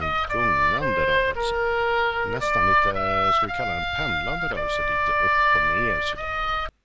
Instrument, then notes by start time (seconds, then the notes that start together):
oboe
0.00 D#5
0.28 D5
0.80 C5
1.35 A#4
2.40 D5
2.94 E5
3.47 F5
4.56 D5
6.16 D#5